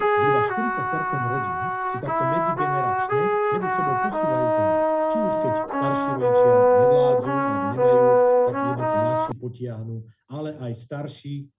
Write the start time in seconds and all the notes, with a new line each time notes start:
0.00 G#4
0.49 F#4
2.06 E4
2.57 F#4
3.09 G#4
3.61 F#4
4.12 D#4
5.72 C#4
6.19 B3
7.25 C#4
7.75 B3
8.52 C#4
8.78 D#4